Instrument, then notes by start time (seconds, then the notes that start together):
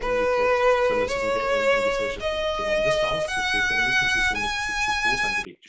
violin
0.01 B4
1.08 C#5
2.20 D#5
3.27 F#5
4.34 G#5